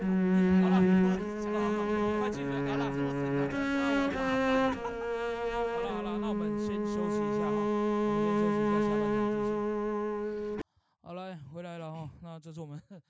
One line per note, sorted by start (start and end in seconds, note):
0.00 1.18 F#3
1.18 2.33 G#3
2.33 3.51 C#3
3.51 4.10 C#4
4.13 4.72 C4
4.73 5.88 A#3
5.88 10.58 G#3